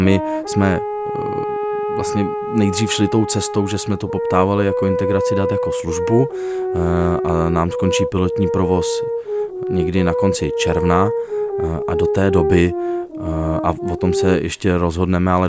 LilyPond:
\new Staff \with { instrumentName = "horn" } { \time 4/4 \tempo 4 = 133 dis'4 gis'2.~ | gis'1~ | gis'4 ais'4 b'2~ | b'4 ais'4 fis'2~ |
fis'4 b'4 ais'2~ | ais'8 gis'8 fis'4 b'4 ais'4~ | ais'4 gis'8 g'8 gis'4 g'4 | f'4 dis'4. f'8 g'4 | }